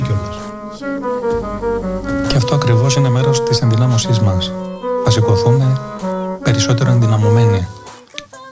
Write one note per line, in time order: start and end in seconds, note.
0.00 0.79 G#3
0.79 0.99 C#4
1.01 1.21 B3
1.21 1.41 A#3
1.41 1.60 G#3
1.60 1.80 A#3
1.81 2.01 F#3
2.01 2.39 C#4
2.39 3.19 B3
3.19 3.59 A#3
3.62 4.02 G#3
4.02 4.80 F#3
4.80 5.19 B3
5.19 5.59 A#3
5.61 6.01 G#3
6.01 6.39 F#3
6.39 6.79 C#4
6.82 6.99 F#3
6.99 7.19 G#3
7.20 7.60 A#3